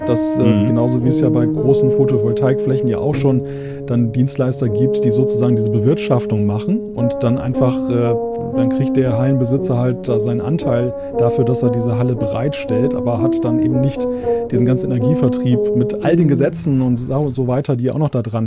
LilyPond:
\new Staff \with { instrumentName = "tuba" } { \time 4/4 \tempo 4 = 116 dis'2 dis4 gis4~ | gis2 cis2~ | cis4 gis2.~ | gis4. cis'4 c'4 ais8~ |
ais8 c'4 cis'4 fis4 gis8~ | gis8 cis'4 ais4 b4 cis'8~ | cis'8 b4 e'8 dis'8 cis'8 b8 ais8 | fis4 b4 gis4 e4 | }